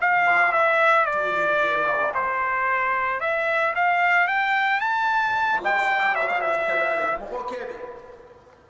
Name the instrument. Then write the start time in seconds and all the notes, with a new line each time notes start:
trumpet
0.00 F5
0.52 E5
1.05 D5
2.14 C5
3.20 E5
3.75 F5
4.27 G5
4.80 A5
5.64 G5
6.15 E5
6.27 F5
6.41 E5